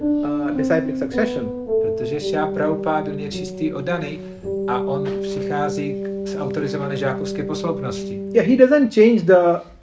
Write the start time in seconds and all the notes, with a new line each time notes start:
0.00 D4
0.54 C4
1.12 B3
1.66 A3
2.20 G3
3.32 F#3
4.43 G3